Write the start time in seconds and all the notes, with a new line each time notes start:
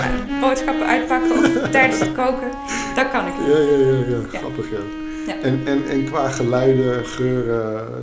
0.01 B3
0.27 C#4
0.56 D#4
1.08 E4
1.64 D#4
2.15 C#4
4.33 D#4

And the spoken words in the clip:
de boodschappen uitpakken of tijdens het koken, dat kan ik niet. Ja, ja, ja, ja. Ja. grappig ja. Ja. En, en, en qua geluiden, geuren,